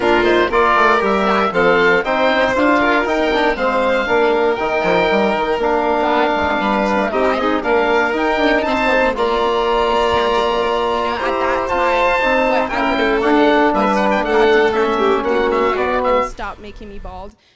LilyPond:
<<
  \new Staff \with { instrumentName = "oboe" } { \time 4/4 \tempo 4 = 118 ais'8 c''8 d''4 e''4 f''4 | g''4 f''4 g''4 f''4~ | f''4 g''2 f''4~ | f''2 dis''4 f''4 |
g''4 a''4 ais''2~ | ais''2. a''4~ | a''4 g''4 fis''4 e''8 fis''16 g''16 | fis''4 e''4 fis''8 e''8 d''8 e''8 | }
  \new Staff \with { instrumentName = "violin" } { \time 4/4 f'4 ais'2 a'4 | c''4. ais'4. c''4 | ais'1~ | ais'4 b'4 g'8 dis'8 ais'4~ |
ais'4 c''4 d''2~ | d''2 c''2~ | c''4 ais'8 a'4. b'4 | a'4. g'8 fis'2 | }
  \new Staff \with { instrumentName = "trombone" } { \time 4/4 d'8 dis'8 f'4 g'4 c'4 | dis'4 f'4 dis'8 d'8 c'4 | d'4 dis'2 d'4~ | d'2 dis'8 gis'8 d'4 |
dis'2 f'2~ | f'2 g'4 f'4 | dis'4 e'4 d'2~ | d'4 cis'2 b4 | }
  \new Staff \with { instrumentName = "bassoon" } { \time 4/4 ais,4 ais8 a8 g4 f4 | c'4 d'4 dis'4 gis4 | ais4 dis8 f8 g8 dis8 ais4~ | ais8 gis8 g4 c'4 ais4 |
dis'8 d'8 c'4 ais2~ | ais2 e'4 f'4 | c'4 cis'4 d'4 g4 | a2 ais4 b4 | }
>>